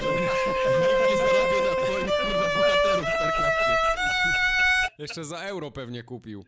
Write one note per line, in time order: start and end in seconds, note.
0.00 2.07 C5
2.07 3.00 D5
3.02 3.96 E5
3.96 4.88 F#5